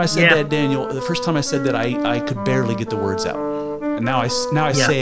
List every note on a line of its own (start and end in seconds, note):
0.01 0.48 G#3
0.48 0.95 A3
0.96 1.43 B3
1.43 1.90 C#4
1.90 2.34 D4
2.34 2.81 G3
2.85 3.31 A3
3.31 3.78 D3
3.79 4.02 D4
4.02 4.25 C4
4.26 4.71 B3
4.71 4.95 C4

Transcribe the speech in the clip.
I said yeah. that, Daniel, the first time I said that, I, I could barely get the words out. And now I, now I yeah. say